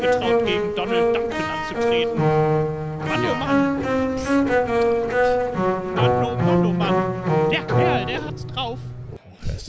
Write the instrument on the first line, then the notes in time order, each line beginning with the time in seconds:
double bass
0.00 B3
0.22 A#3
0.44 G#3
0.87 A#3
1.31 D#4
1.74 A#3
2.17 D#3
3.06 D#4
3.45 C#4
3.83 C4
4.25 C#4
4.48 B3
4.66 A#3
5.11 B3
5.54 F#3
5.98 B2
6.40 F3
6.86 F#3
7.27 D#3
7.71 B2